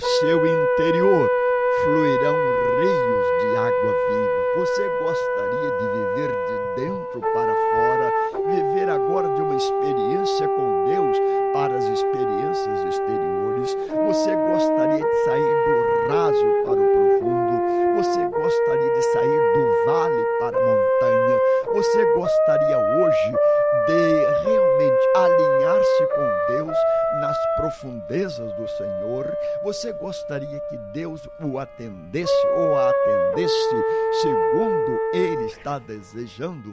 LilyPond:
\new Staff \with { instrumentName = "horn" } { \time 4/4 \tempo 4 = 54 b'1~ | b'2~ b'8 a'4 g'8~ | g'1~ | g'8 dis'4 ais'4 gis'8 g'8 f'8~ |
f'8 ais'2 c''4 ais'8 | dis''4 d''4 c''4. d''8 | e''4 d''2.~ | d''4 cis''4 a'2 | }